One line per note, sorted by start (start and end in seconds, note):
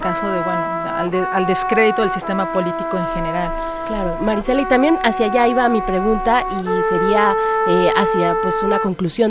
0.00 1.11 E4
1.11 2.22 F#4
2.22 4.44 E4
4.44 6.65 F#4
6.65 8.87 A4